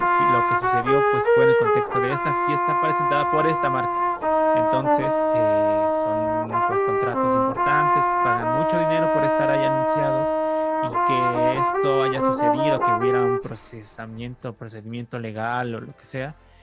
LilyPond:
\new Staff \with { instrumentName = "trombone" } { \time 4/4 \tempo 4 = 143 f'4. fis'8 gis'4 ais'4 | gis'8 g'8 f'2.~ | f'2 dis'4. d'8 | dis'2.~ dis'8 f'8 |
g'4 c'4 f'2 | dis'1~ | dis'2 f'4 dis'8 f'8 | g'4 c'8 d'8 dis'8 f'8 g'4 | }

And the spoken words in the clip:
lo que sucedió pues fue en el contexto de esta fiesta presentada por esta marca. Entonces, eh, son pues contratos importantes que pagan mucho dinero por estar ahí anunciados y que esto haya sucedido, que hubiera un procesamiento, procedimiento legal o lo que sea,